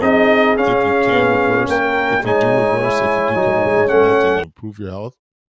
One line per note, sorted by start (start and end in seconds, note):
0.00 0.56 C4
0.00 0.56 D#4
0.00 1.67 G#4
0.00 0.56 D#5
0.56 2.23 C#4
0.56 1.11 C#4
0.56 1.68 F5
1.11 1.67 B3
1.67 2.23 A#3
1.67 2.23 A#4
1.67 2.24 G5
2.23 3.34 G#3
2.23 2.80 D#4
2.23 4.44 C#5
2.23 3.88 G#5
2.80 3.34 E4
3.34 3.62 F#3
3.34 3.87 D#4
3.65 3.89 G#3
3.87 4.44 A3
3.87 4.43 C#4
3.87 4.44 F#5